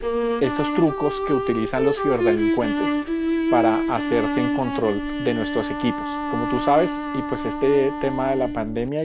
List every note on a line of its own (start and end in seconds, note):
0.02 0.42 A#3
0.42 0.86 D4
0.87 1.74 G4
1.75 1.96 A4
1.96 2.17 G4
2.17 2.37 F4
2.37 2.59 E4
2.60 3.04 D4
3.07 3.94 E4
3.96 4.61 D4
4.63 4.82 C#4
4.82 8.87 D4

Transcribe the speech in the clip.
esos trucos que utilizan los ciberdelincuentes para hacerse en control de nuestros equipos. Como tú sabes, y pues este tema de la pandemia